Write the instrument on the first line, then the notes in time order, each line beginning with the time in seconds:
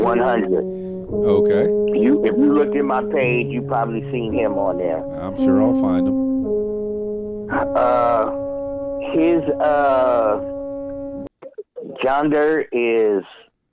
tuba
0.00 F#3
1.11 G#3
3.22 C#3
4.31 C#4
5.37 C4
6.42 G#3
7.51 C#4